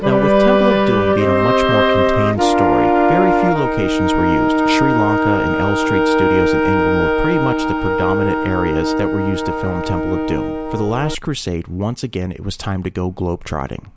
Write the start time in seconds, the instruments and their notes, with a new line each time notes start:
0.00 bassoon G3, clarinet G4, oboe B4, flute D5
1.16 bassoon C4, oboe C5, flute D#5
2.35 bassoon D4, clarinet F4, oboe A#4, flute F5
3.52 bassoon D#4, clarinet D#4, flute G5
5.89 bassoon D#3
8.81 bassoon D#4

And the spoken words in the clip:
Now, with Temple of Doom being a much more contained story, very few locations were used. Sri Lanka and Elstree Studios in England were pretty much the predominant areas that were used to film Temple of Doom. For The Last Crusade, once again, it was time to go globetrotting.